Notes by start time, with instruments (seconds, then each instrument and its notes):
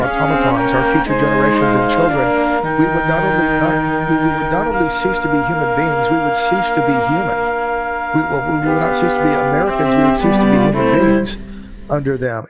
0.00 viola C#4, cello C#4, saxophone G#4, clarinet F5
0.29 cello C4
0.54 cello A#3, saxophone A#4, clarinet G5
1.05 cello G#3, viola D#4, saxophone C5, clarinet G#5
1.59 clarinet F5
2.08 cello A#3, viola D4, saxophone A#4
2.62 cello D#3, viola D#4, clarinet G5
4.71 cello A#3, viola D4, clarinet F5
8.63 cello B3, saxophone G4
9.66 viola C4, cello C4, clarinet E5
10.19 cello G3, viola B3, clarinet D5
10.47 saxophone F4
10.71 cello A3, viola C4, saxophone E4, clarinet C5
10.98 cello G3, viola E4